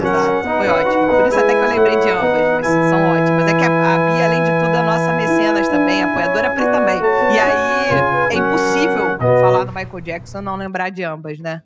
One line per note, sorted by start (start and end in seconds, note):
0.00 0.42 F#3
0.00 0.45 C#4
0.00 0.44 A#4
0.00 1.31 F#5
0.42 0.64 B3
0.42 0.66 D#4
0.42 1.75 B4
0.66 0.86 C#4
0.66 0.85 E4
0.85 1.08 D#4
0.85 1.07 F#4
1.09 1.30 B3
1.09 1.30 D#4
1.30 1.74 G#3
1.30 2.17 E4
1.30 1.75 G#5
1.75 2.19 A3
1.75 2.18 C#5
1.75 2.61 F#5
2.20 2.64 B3
2.20 2.62 D#4
2.20 6.13 B4
2.61 5.27 E3
2.61 6.56 E4
2.61 6.99 G#5
5.27 5.69 E4
5.69 6.13 D4
6.13 6.58 C#4
6.13 6.56 C#5
6.57 7.00 B3
6.57 7.88 F#4
6.57 7.01 D5
7.00 7.20 A3
7.00 8.12 C#5
7.00 7.46 A5
7.20 7.42 B3
7.44 7.87 C#4
7.44 8.33 G#5
7.88 8.33 C#3
7.88 8.30 F4
8.12 8.31 B4
8.30 9.19 F#3
8.30 9.18 C#4
8.30 9.19 A#4
8.30 9.20 F#5
9.19 9.63 B2
9.19 9.65 B3
9.19 9.68 F#4
9.19 9.63 D#5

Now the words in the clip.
exato. Foi ótimo. Por isso até que eu lembrei de ambas, mas são ótimas. É que a, a Bia, além de tudo, é nossa mecenas também, apoiadora, a Pri também. E aí, é impossível falar no Michael Jackson não lembrar de ambas, né?